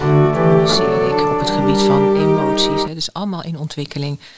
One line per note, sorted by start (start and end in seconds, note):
0.00 0.34 D3
0.00 1.08 A3
0.00 0.34 F#4
0.00 1.43 D5
0.34 0.70 E3
0.34 0.70 G4
0.74 1.44 F#3
0.74 1.44 A4
1.08 2.15 D4
1.44 2.88 G3
1.44 2.88 G4
1.44 2.88 A#4
2.15 2.87 D#4